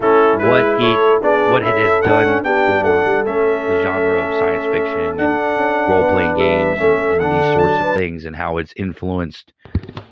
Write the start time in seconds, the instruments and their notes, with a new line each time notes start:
0.00 tuba A3, trombone C#4, horn E4, trumpet A4
0.38 tuba G#3, trombone E4, trumpet B4
0.80 tuba A3, horn A4, trumpet C#5
1.21 tuba B3, trombone D4, horn G#4, trumpet D5
1.61 tuba C#4, trombone E4, horn A4, trumpet E5
2.01 tuba D4, trombone D4, trumpet F#5
2.24 trombone C#4
2.43 tuba B3, trombone D4, horn G4, trumpet G5
2.82 tuba A3, horn A4, trumpet F#5
3.05 tuba G3
3.25 tuba A3, trombone C#4, trumpet E5
5.17 tuba D4, trombone D4, trumpet F#5
5.56 tuba C#4
5.97 tuba B3, horn B4
6.35 tuba G3, trumpet E5
6.77 tuba A3, trombone C#4, horn A4
7.19 tuba D3, trombone D4, trumpet F#5
7.58 tuba F#3, trumpet A5
7.80 horn B4